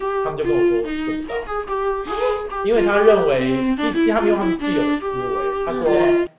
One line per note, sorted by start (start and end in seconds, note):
0.00 0.39 G4
0.44 0.84 F4
0.84 1.25 D#4
1.28 1.46 A#4
1.46 1.67 G#4
1.67 2.06 G4
2.06 2.48 G#4
2.50 2.71 G4
2.75 2.92 F4
2.92 3.34 G4
3.36 3.77 C4
3.77 3.94 D4
3.94 4.15 E4
4.18 4.39 F4
4.41 4.59 E4
4.59 5.00 D4
5.00 5.84 G4
5.85 6.27 F4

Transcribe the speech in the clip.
他们就跟我说做不到。因为他认为，因因为他们用他们既有的思维，他说对。